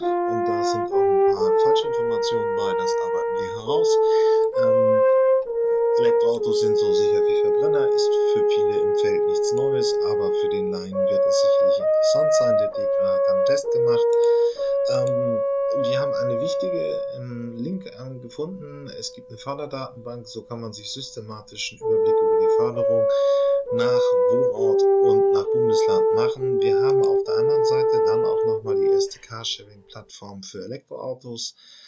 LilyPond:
\new Staff \with { instrumentName = "horn" } { \time 4/4 \tempo 4 = 66 f'4 g'8 a'8 ais'2 | a'4 c''4 ais'4 gis'4~ | gis'1 | cis''4 dis''4 cis''4 ais'4 |
cis''2. b'4~ | b'1 | a'4 cis''4 b'4 g'4 | a'4 g'4 a'4. g'8 | }